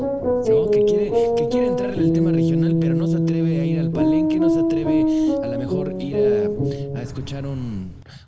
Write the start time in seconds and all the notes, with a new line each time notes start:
0.00 C#4
0.24 B3
0.44 A3
0.64 G#3
1.11 A#3
1.50 B3
1.96 E3
3.96 D#4
4.39 E4
4.84 D#4
5.27 C#4
5.69 F#3
6.12 G#3
6.59 C#3